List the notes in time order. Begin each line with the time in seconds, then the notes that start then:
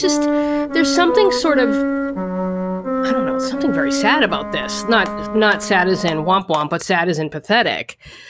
0.00 D4
0.68 C#4
1.05 B3
1.41 C#4
2.15 F#3
2.82 C4
3.51 C#4
4.28 G#3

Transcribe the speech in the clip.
just there's something sort of, I don't know, something very sad about this. Not, not sad as in womp womp, but sad as in pathetic.